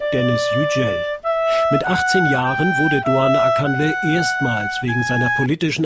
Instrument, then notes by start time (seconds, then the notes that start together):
clarinet
0.00 D5
1.23 E5
1.82 F#5
2.43 G5
3.03 E5
3.63 F#5
4.87 G#5